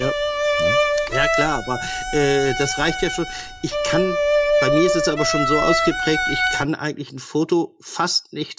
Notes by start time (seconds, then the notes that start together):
0.00 D5
1.11 E5
1.48 F#5
3.71 D5
5.16 E5
5.90 F#5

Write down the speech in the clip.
Ja. Ne? Ja klar, aber äh, das reicht ja schon. Ich kann bei mir ist es aber schon so ausgeprägt, ich kann eigentlich ein Foto fast nicht